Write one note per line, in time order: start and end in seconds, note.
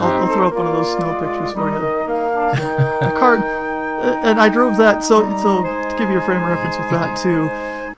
0.00 0.49 C4
0.00 0.51 D#4
0.00 0.26 G4
0.00 0.53 C5
0.26 0.51 A4
0.49 1.01 A#3
0.49 1.53 F4
0.49 5.62 A#4
0.49 1.56 D5
1.05 1.54 G#3
1.53 1.78 G3
1.53 2.29 D#4
1.53 2.07 D#5
1.78 2.04 D#3
2.05 2.56 A#3
2.05 2.55 F5
2.31 2.56 D4
2.55 4.09 D#3
2.55 7.94 D#4
2.55 5.11 G5
4.12 5.14 D#4
5.14 5.64 G3
5.14 5.63 A#5
5.62 7.94 G#3
5.62 7.92 C5
5.62 7.94 G#5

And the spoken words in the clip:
I'll, I'll throw up one of those snow pictures for you. So, the car, and I drove that. So, so give you a frame of reference with that too,